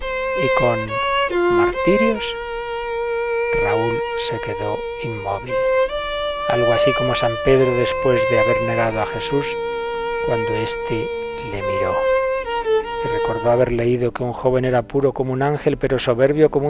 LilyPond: \new Staff \with { instrumentName = "violin" } { \time 4/4 \tempo 4 = 140 c''2 cis''4 f'4 | c''4 ais'2.~ | ais'1~ | ais'8. c''4 d''2~ d''16~ |
d''4.~ d''16 c''2~ c''16~ | c''8. ais'2.~ ais'16~ | ais'2. c''4~ | c''4 ais'8 a'8 ais'2 | }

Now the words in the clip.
y con martirios. Raúl se quedó inmóvil, algo así como San Pedro después de haber negado a Jesús cuando éste le miró y recordó haber leído que un joven era puro como un ángel, pero soberbio como